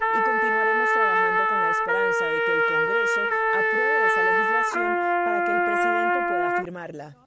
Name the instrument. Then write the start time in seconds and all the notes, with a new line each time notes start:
trumpet
0.00 A4
1.87 A#4
3.30 A4
4.74 F4